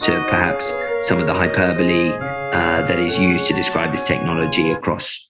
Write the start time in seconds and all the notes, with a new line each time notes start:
0.00 D#4 F#4 A#4 D#5
0.25 C5
0.41 C#4 G#4 C#5 F5
0.67 B3
0.87 A#3 A#4
1.08 G#3
1.32 F#3 D#5
1.74 G#3 G#4 C5
2.18 C#3 C#5 F5
2.64 C#4
2.86 B3
3.06 A3 C#4 F#5
3.28 G#3
3.48 F#3 F#4 A5
3.93 C#4 G#5
4.37 C#3 F4
4.60 B4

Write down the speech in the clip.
to perhaps some of the hyperbole uh, that is used to describe this technology across